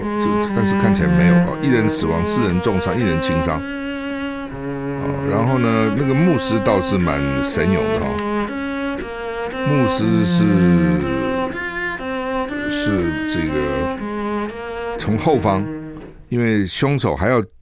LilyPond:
\new Staff \with { instrumentName = "cello" } { \time 4/4 \tempo 4 = 120 gis4 g4 f4 dis4 | gis4 ais4 c'4 cis'4~ | cis'4 cis2 cis'4 | c'2 cis'4 a4 |
gis4 cis'4 ais4 c'4 | f2 c'4 f'4 | c'4 d'4 dis'4 c'4 | gis4 ais4 dis2 | }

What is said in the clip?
这但是看起来没有啊，一人死亡，四人重伤，一人轻伤哦。然后呢，那个牧师倒是蛮神勇的哈，牧师是是这个从后方，因为凶手还要